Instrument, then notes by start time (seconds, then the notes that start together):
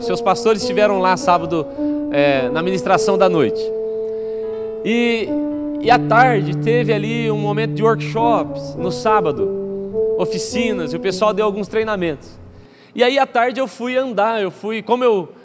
tuba
0.00 A#3
0.60 B3
1.19 C#4
1.75 D4
2.35 B3
2.91 A3
5.26 D4
5.83 D3
8.19 D4
8.47 C#4
8.77 B3
9.05 A3
9.36 G3
9.91 A3
10.51 B3
11.07 F#3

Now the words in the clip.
Seus pastores estiveram lá sábado é, na ministração da noite. E, e à tarde teve ali um momento de workshops, no sábado, oficinas, e o pessoal deu alguns treinamentos. E aí à tarde eu fui andar, eu fui, como eu,